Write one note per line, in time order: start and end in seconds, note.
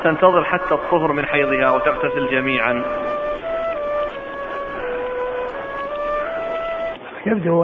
0.00 1.25 C#5
1.26 1.95 D5
1.95 2.30 B4
2.30 2.66 C#5
2.67 3.39 D5
3.41 3.74 E5
3.74 4.09 D5
4.12 4.79 C#5
4.79 5.51 B4
5.52 5.87 C#5
5.87 6.23 D5
6.23 6.94 E5